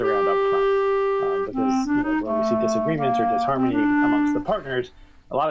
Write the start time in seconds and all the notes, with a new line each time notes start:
0.00 G4
1.51 C4
1.85 D4
2.02 D#4
2.22 A3
2.95 A#3
3.53 C4
3.70 D4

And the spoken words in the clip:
around up front. Um, because, you know, where we see disagreements or disharmony amongst the partners, a lot